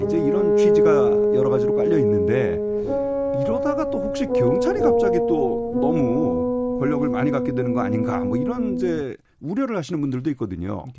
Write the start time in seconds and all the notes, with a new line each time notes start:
0.00 G#3
2.87 C#4
4.29 B3
4.78 A#3
5.72 B3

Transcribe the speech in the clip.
이제 이런 취지가 여러 가지로 깔려 있는데 이러다가 또 혹시 경찰이 갑자기 또 너무 권력을 많이 갖게 되는 거 아닌가 뭐 이런 이제 우려를 하시는 분들도 있거든요.